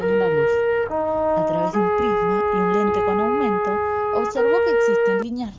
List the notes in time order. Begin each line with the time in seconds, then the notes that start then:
0.00 A#4
0.89 D#4
1.73 G#4
4.36 A#4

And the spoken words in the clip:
hay en la luz. A través de un prisma y un lente con aumento, observó que existen líneas